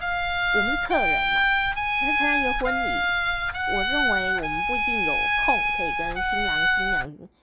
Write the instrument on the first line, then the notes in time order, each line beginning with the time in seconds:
oboe
0.00 F5
0.89 G5
1.75 G#5
2.64 F5
3.53 F#5
4.42 G#5
6.15 F#5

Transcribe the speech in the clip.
我们是客人嘛，那参加一个婚礼，我认为我们不一定有空可以跟新郎新娘。